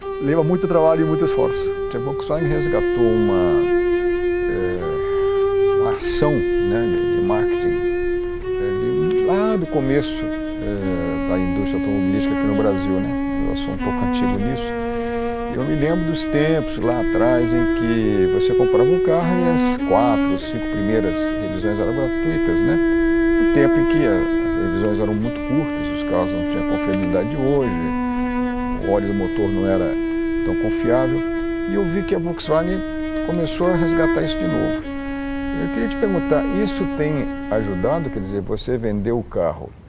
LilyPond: \new Staff \with { instrumentName = "viola" } { \time 4/4 \tempo 4 = 50 g'2 f'2 | g'4 f'2 fis'4 | dis'4 cis'2~ cis'8 b8 | ais4 dis'4 e'4 fis'4 |
b8 cis'8 dis'4 e'2~ | e'4 d'2 b4 | e'2. dis'4 | e'8 dis'8 cis'2. | }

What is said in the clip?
leva muito trabalho e muito esforço. A Volkswagen resgatou uma, é, uma ação né, de, de marketing é, de, lá do começo é, da indústria automobilística aqui no Brasil. Né? Eu sou um pouco antigo nisso. Eu me lembro dos tempos lá atrás em que você comprava um carro e as quatro, cinco primeiras revisões eram gratuitas, né? No tempo em que as revisões eram muito curtas, os carros não tinham a confiabilidade de hoje, o óleo do motor não era tão confiável. E eu vi que a Volkswagen começou a resgatar isso de novo. Eu queria te perguntar, isso tem ajudado, quer dizer, você vendeu o carro,